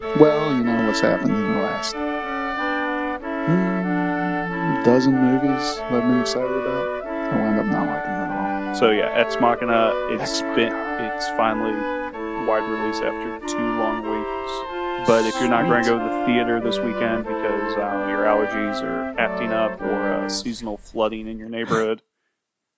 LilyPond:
<<
  \new Staff \with { instrumentName = "flute" } { \time 4/4 \tempo 4 = 94 e''2. fis''4 | g''8 fis''8 e''4 fis''4 a''4 | fis''4 e''4 d''4 e''4 | fis''4 g''8 fis''8 e''4 d''4 |
e''4 fis''4 gis''4 a''4~ | a''4 ais''2 a''4 | g''4 f''4 d''4 c''4 | d''4 e''4 d''8 c''8 ais'4 | }
  \new Staff \with { instrumentName = "oboe" } { \time 4/4 cis''4 a'4 cis''4 d''4~ | d''4 a'2.~ | a'8 d''8 cis''4 b'4 a'4~ | a'4 b'4 cis''4 b'4 |
a'2 b'4 cis''4~ | cis''4 d''4 c''2~ | c''2 b'4 a'4 | g'2 a'4 g'4 | }
  \new Staff \with { instrumentName = "clarinet" } { \time 4/4 a'4 e'4 a'2 | d'4 e'4 d'4 e'4 | d'8 a'4 g'8 fis'4 e'4 | d'2 a'8 g'8 fis'4 |
e'4 d'2 e'4~ | e'4 f'4 g'4 f'4 | e'4 f'4 g'8 f'8 e'4 | d'4 c'4 a4 d'4 | }
  \new Staff \with { instrumentName = "bassoon" } { \time 4/4 a4 cis'4 a4 d'8 cis'8 | b4 cis'4 d'4 cis'4 | d'4 a4 b4 cis'4 | d'4 g4 a4 b4 |
cis'4 d'4 b4 a4~ | a4 d'4 e'4 f'4 | c'4 d'4 g4 a4 | b4 c'4 fis4 g4 | }
>>